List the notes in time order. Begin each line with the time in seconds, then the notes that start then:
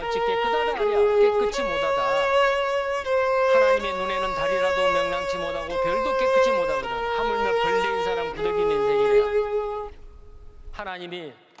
0.00 A#4
0.77 G#4
1.53 C#5
3.04 C5
3.79 C#5
5.70 C5
6.82 A#4
8.36 G#4